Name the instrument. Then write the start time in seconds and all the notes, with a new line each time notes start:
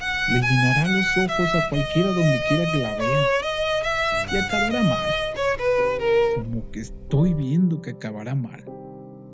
violin
0.00 F#5
0.42 G#5
0.84 F#5
1.27 E5
1.73 D#5
2.99 C#5
3.42 D#5
3.83 E5
4.28 F#5
4.49 F5
4.70 D#5
5.36 C#5
5.58 B4
5.99 A#4